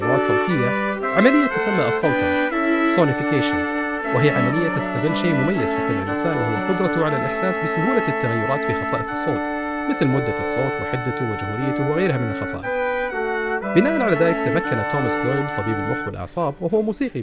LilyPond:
<<
  \new Staff \with { instrumentName = "trumpet" } { \time 4/4 \tempo 4 = 119 d''2 e''4 fis''4 | g''4 e''4 fis''2 | e''4 d''8 e''2~ e''8 | fis''2 e''2~ |
e''2 fis''2~ | fis''1~ | fis''4 g''4 fis''4 e''4~ | e''4 fis''2. | }
  \new Staff \with { instrumentName = "trumpet" } { \time 4/4 a'4 b'4 c''2 | b'4 a'2.~ | a'2 b'4 a'4~ | a'1~ |
a'1~ | a'1~ | a'4 b'4 fis'4 b'4 | a'1 | }
  \new Staff \with { instrumentName = "viola" } { \time 4/4 fis'4 g'2 a'4 | d'4 e'4 d'2 | cis'4 d'2 cis'4 | d'2 cis'2~ |
cis'2 d'2~ | d'1~ | d'1 | cis'4 d'2. | }
  \new Staff \with { instrumentName = "bassoon" } { \time 4/4 d'4 g4 c'4 a4 | b4 cis'4 d'2 | a8 g8 fis4 g4 a4 | d8 e8 fis8 d8 a2~ |
a2 d'2 | d2. d'4 | cis'4 b4 a4 g4 | a4 d2. | }
>>